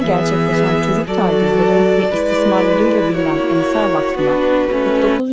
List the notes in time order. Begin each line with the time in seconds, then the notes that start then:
0.00 E3 B3 G#4 E5
1.07 F#3 F#4 A4 D5
2.09 G#3 E4 B4
3.12 A#3 F#4 C#5
4.14 B3 D4 B4
4.71 A3 C#4